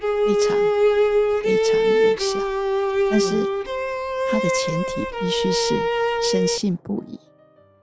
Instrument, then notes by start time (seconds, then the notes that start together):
violin
0.00 G#4
1.43 A4
2.18 G4
3.66 C5
5.12 A#4